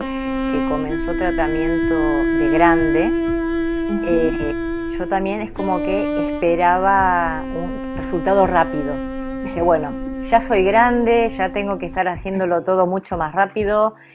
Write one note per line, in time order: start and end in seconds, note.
0.00 0.89 C4
0.89 5.51 E4
5.57 6.44 D4
6.44 11.98 C4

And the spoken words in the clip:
que comenzó tratamiento de grande, eh, yo también es como que esperaba un resultado rápido. Dije, bueno, ya soy grande, ya tengo que estar haciéndolo todo mucho más rápido,